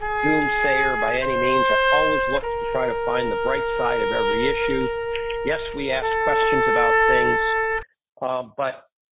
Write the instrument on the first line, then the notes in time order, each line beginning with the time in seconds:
oboe
0.00 G#4
1.20 C5
2.42 A#4
6.01 A4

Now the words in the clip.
doomsayer by any means. I've always looked to try to find the bright side of every issue. Yes, we ask questions about things, um, but